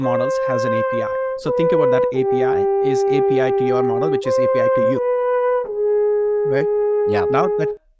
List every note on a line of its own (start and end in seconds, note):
0.01 1.42 C5
1.45 2.14 B4
2.14 4.24 G4
4.24 4.94 C5
4.94 5.65 B4
5.65 7.76 G#4